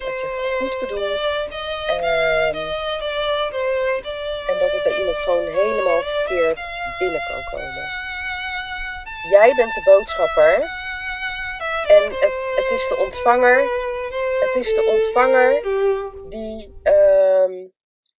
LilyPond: \new Staff \with { instrumentName = "violin" } { \time 4/4 \tempo 4 = 119 c''2 d''4 dis''4 | f''4 dis''4 d''4 c''4 | d''2. cis''4 | d''8 e''8 f''2 fis''4~ |
fis''2 a''2 | e''4 fis''2 e''8 d''8 | c''2 b'2 | c''4 a'4 ais'4 g'4 | }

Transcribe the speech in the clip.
wat je goed bedoelt. Um, en dat het bij iemand gewoon helemaal verkeerd binnen kan komen. Jij bent de boodschapper. En het, het is de ontvanger het is de ontvanger die, um,